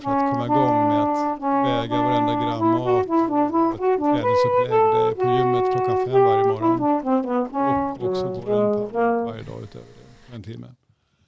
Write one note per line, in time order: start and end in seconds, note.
0.00 0.45 C#4
0.45 1.37 D4
1.37 1.84 C#4
1.86 2.56 D4
2.56 2.80 E4
2.82 3.05 F#4
3.05 3.28 E4
3.28 3.50 D4
3.50 3.73 E4
3.77 3.98 F#4
3.98 4.20 D4
4.20 4.67 B4
4.67 5.13 A4
5.14 6.08 F#4
6.08 6.55 G4
6.57 6.78 E4
6.78 7.02 D4
7.02 7.24 C4
7.24 7.47 B3
7.50 7.96 C#4
7.96 8.42 F#3
8.42 8.89 G#3
8.90 9.37 A#3